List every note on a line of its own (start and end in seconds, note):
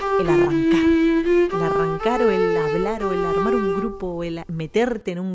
0.00 0.25 G4
0.25 0.49 F4
0.49 1.24 E4
1.24 1.49 F4
1.50 1.99 G4
1.99 2.99 A4
2.99 3.99 G4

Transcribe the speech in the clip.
el arrancar el arrancar o el hablar o el armar un grupo o el meterte en un